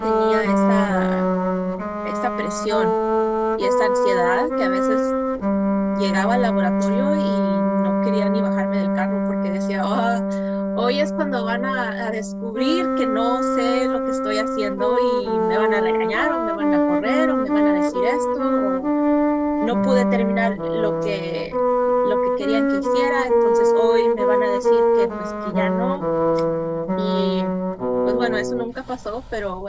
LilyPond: \new Staff \with { instrumentName = "bassoon" } { \time 4/4 \tempo 4 = 67 a8 g8 fis4 gis4 a4 | b4 c'4 g2~ | g1~ | g2 c'2~ |
c'8 b8 a4 e'8 d'8 c'8 d'8 | b8 c'8 d'4 g4 e4 | b4 cis'8 b8 ais4 b8 ais8 | gis8 fis8 e4 fis4 b,4 | }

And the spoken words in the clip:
tenía esa, esa presión y esa ansiedad que a veces llegaba al laboratorio y no quería ni bajarme del carro porque decía, oh, hoy es cuando van a, descubrir que no sé lo que estoy haciendo y me van a regañar o me van a correr o me van a decir esto o no pude terminar lo que lo que querían que hiciera, entonces hoy me van a decir que pues que ya no. Y pues bueno, eso nunca pasó, pero